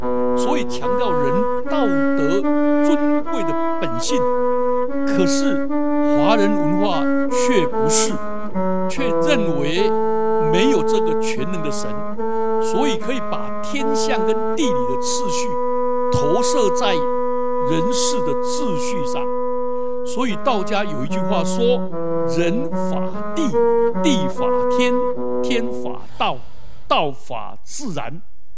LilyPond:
\new Staff \with { instrumentName = "bassoon" } { \time 4/4 \tempo 4 = 74 b,4 b4 cis'4 d'4 | e'4 b4 cis'4 d'4~ | d'8 cis'8 b8 a8 gis8 fis8 e4 | a2 gis4 a4 |
gis4 a4 b2~ | b1~ | b4 gis4 fis4 e4 | fis8 gis8 ais8 fis8 b4 b,4 | }